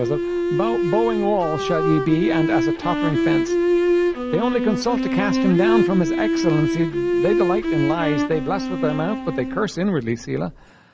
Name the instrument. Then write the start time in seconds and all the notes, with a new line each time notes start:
viola
0.00 F4
1.41 G4
2.07 E4
2.82 D4
3.13 E4
3.46 F4
4.14 B3
4.85 C4
5.54 F4
5.88 E4
6.92 F4
7.63 E4
7.97 D4
8.28 C4